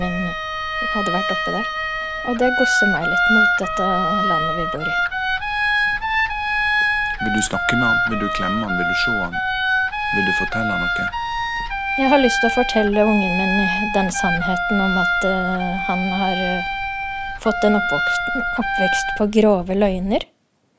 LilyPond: \new Staff \with { instrumentName = "oboe" } { \time 4/4 \tempo 4 = 100 dis''1 | fis''4 f''4 dis''2 | f''8 fis''8 gis''4 a''8 gis''4. | fis''8 f''4 dis''4 f''4 fis''8~ |
fis''8 gis''4 f''4 ais''4 g''8~ | g''4. gis''2 g''8 | f''2 g''2~ | g''4 f''2 g''4 | }